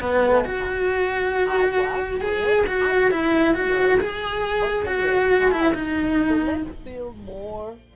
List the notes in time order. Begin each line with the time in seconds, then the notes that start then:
0.00 B3
0.44 F#4
2.21 G#4
2.66 F#4
3.11 E4
3.54 F#4
4.00 G#4
4.86 F#4
5.51 E4
5.74 D#4